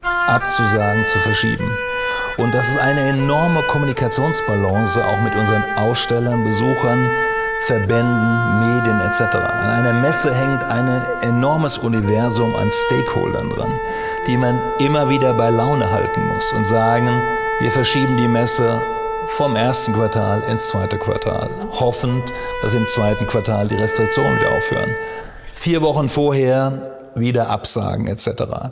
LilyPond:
\new Staff \with { instrumentName = "oboe" } { \time 4/4 \tempo 4 = 76 f'8 g'8 a'4 b'4 gis'4 | b'4 a'4 g'2 | a'2 f'2~ | f'2.~ f'16 ais'8.~ |
ais'4~ ais'16 a'2~ a'8.~ | a'1~ | a'1 | b'2 a'2 | }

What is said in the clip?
abzusagen, zu verschieben. Und das ist eine enorme Kommunikationsbalance auch mit unseren Ausstellern, Besuchern, Verbänden, Medien etc. An einer Messe hängt ein enormes Universum an Stakeholdern dran, die man immer wieder bei Laune halten muss und sagen, wir verschieben die Messe vom ersten Quartal ins zweite Quartal, hoffend, dass im zweiten Quartal die Restriktionen wieder aufhören. Vier Wochen vorher wieder absagen etc.